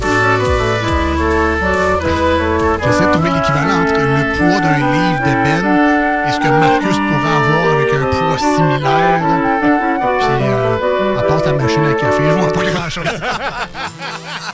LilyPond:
<<
  \new Staff \with { instrumentName = "flute" } { \time 4/4 \tempo 4 = 150 d''2. cis''4 | d''4 b'4 cis''4 d''4 | e''2. fis''4 | g''2 fis''2 |
g''4 ais''2. | a''2 g''4 a''8 g''8 | fis''2 e''4 d''4~ | d''4 cis''4 d''2 | }
  \new Staff \with { instrumentName = "oboe" } { \time 4/4 a'4 b'2 a'4~ | a'4 b'4. a'8 gis'8 fis'8 | e'4 a'2. | b'4 a'2. |
ais'8 c''8 d''2. | dis''4 d''8 c''8 b'4 a'4~ | a'4 d''4 b'2~ | b'4 a'2. | }
  \new Staff \with { instrumentName = "clarinet" } { \time 4/4 fis'2 e'2 | fis'4 e'2 d'4 | cis'2. d'4~ | d'4 e'4 d'2~ |
d'2. g'4~ | g'4 fis'4 g'4 e'4 | d'8 e'8 fis'4 g'4 fis'4 | g'8 fis'8 e'4 fis'2 | }
  \new Staff \with { instrumentName = "bassoon" } { \time 4/4 d'8 cis'8 b8 a8 gis4 a4 | fis4 gis4 a4 b4 | cis'4 a2 d'8 cis'8 | b4 cis'4 d'2 |
ais4 g4 a4 ais4 | c'4 d'4 e'4 cis'4 | d'8 cis'8 b8 a8 g8 a8 b8 g8 | e4 a4 d2 | }
>>